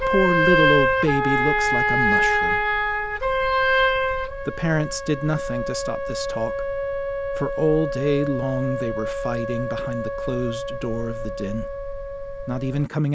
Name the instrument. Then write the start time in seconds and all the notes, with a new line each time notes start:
oboe
0.00 C5
1.06 G#4
3.20 C5
4.27 C#5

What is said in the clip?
poor little old baby looks like a mushroom. The parents did nothing to stop this talk, for all day long they were fighting behind the closed door of the den, not even coming